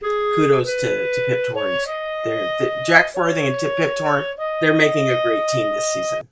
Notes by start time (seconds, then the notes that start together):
0.01 G#4
0.64 B4
1.55 C#5
1.86 D#5
3.14 C#5
4.38 D#5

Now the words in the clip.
kudos to to Pip Torrens. They're, the, Jack Farthing and Tip Pip Torrens. They're making a great team this season.